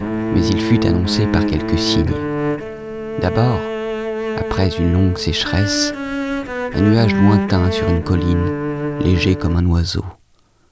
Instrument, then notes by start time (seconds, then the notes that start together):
cello
0.00 A2
1.03 G#2
1.55 A2
2.09 D3
2.59 A3
5.44 D4
5.93 C#4
6.46 B3
6.73 A3
6.97 G3
7.51 A3
8.01 D3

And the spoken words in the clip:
mais il fut annoncé par quelques signes. D'abord, après une longue sécheresse, un nuage lointain sur une colline, léger comme un oiseau.